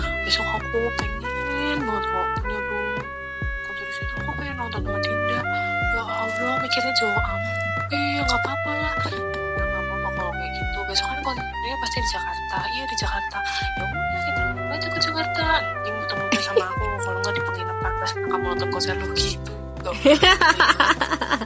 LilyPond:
\new Staff \with { instrumentName = "trumpet" } { \time 4/4 \tempo 4 = 99 e''4 cis''4 b'4 a'4 | b'4 cis''2. | d''4 f''4 e''4 f''4 | e''4 f''4 e''4 d''4~ |
d''4 fis''4 g''8 b''16 g''16 ais''4 | a''2 g''4 f''4 | e''4 f''8 e''8 d''4. c''8 | ais'4 a'4 g'2 | }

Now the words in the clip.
besok aku pengen banget kok punya duit di situ aku pengen nonton sama Dinda. Ya Allah mikirnya jauh am iya nggak apa-apa lah. Ya udah nggak apa-apa kalau kayak gitu. Besok kan konsernya pasti di Jakarta. Iya di Jakarta. Ya udah kita aja ke Jakarta. Ini ketemu sama aku. Kalau nggak di penginapan terus kamu nonton konser lu gitu.